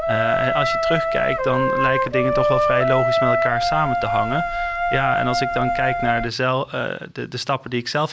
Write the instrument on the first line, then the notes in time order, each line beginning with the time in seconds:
flute
0.00 E5
1.38 C5
2.12 D5
2.79 E5
3.48 F5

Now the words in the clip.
als je terugkijkt, dan lijken dingen toch wel vrij logisch met elkaar samen te hangen. Ja, en als ik dan kijk naar de, uh, de, de, stappen die ik zelf